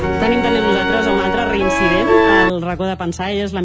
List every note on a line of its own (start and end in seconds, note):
0.00 1.60 F#3
0.00 1.59 C#4
0.00 1.60 A#4
0.00 1.58 F#5
1.58 2.05 C#4
1.58 2.50 E4
1.58 2.50 C#5
1.58 2.04 G#5
2.05 2.50 A3
2.05 2.50 A5